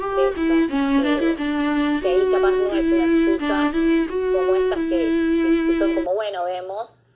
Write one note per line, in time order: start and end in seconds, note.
0.00 0.34 G4
0.36 0.69 E4
0.69 1.03 C#4
1.03 1.20 D4
1.20 1.36 E4
1.37 2.01 D4
2.01 2.69 F#4
2.71 3.39 E4
3.39 3.73 D4
3.73 4.06 E4
4.08 4.75 F#4
4.75 6.06 E4